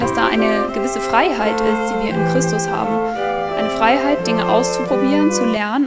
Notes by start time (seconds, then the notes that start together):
0.00 C4 E4 G4 C5
0.34 F4 D5
0.68 G4 C5 E5
1.37 A3 A4 F5
2.10 E3 G4 G5
2.78 A3 A4 F5
3.13 B3 G4 D5
3.49 C4 E5
3.83 C5
4.17 F3 A4 D5
4.86 G3 G4 B4
5.23 F4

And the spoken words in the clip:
dass da eine gewisse Freiheit ist, die wir in Christus haben. Eine Freiheit, Dinge auszuprobieren, zu lernen